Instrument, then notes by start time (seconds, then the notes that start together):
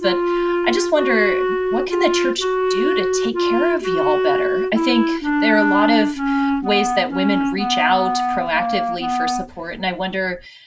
clarinet
0.00 F4
0.93 F#4
1.87 F4
2.38 F#4
3.32 F4
3.81 F#4
4.71 E4
5.21 D4
6.14 C#4
6.61 B3
7.08 C#4
7.55 B3
8.51 A#3
8.98 B3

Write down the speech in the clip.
But I just wonder what can the church do to take care of y'all better? I think there are a lot of ways that women reach out proactively for support. And I wonder,